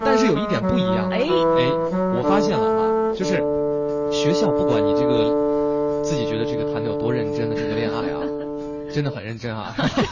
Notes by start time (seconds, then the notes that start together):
0.00 A3
0.34 G#3
0.61 F#3
1.27 E3
1.90 F#3
2.21 D3
2.51 A3
3.19 D3